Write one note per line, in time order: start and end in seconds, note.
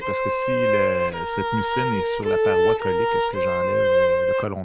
0.00 1.11 C5
1.12 2.23 A#4
2.24 2.79 A4
2.79 3.33 A#4
3.33 4.44 C5